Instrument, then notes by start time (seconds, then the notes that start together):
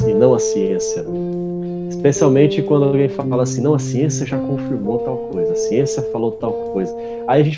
tuba
0.00 A3
1.06 F3
2.14 G3
3.20 C3
4.30 C4
4.85 A#3
5.33 A3
6.42 A#3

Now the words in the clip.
e não a ciência. Especialmente quando alguém fala assim, não, a ciência já confirmou tal coisa, a ciência falou tal coisa. Aí a gente